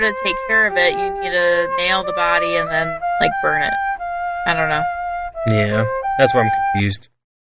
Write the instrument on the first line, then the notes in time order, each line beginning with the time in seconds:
flute
0.00 C5
0.68 G4
1.36 C5
2.02 D5
2.65 E5
3.00 F5
3.31 G5
3.98 F5
5.33 E5
5.70 C5
6.02 G5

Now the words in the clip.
to take care of it, you need to nail the body and then like burn it. I don't know. Yeah, that's where I'm confused.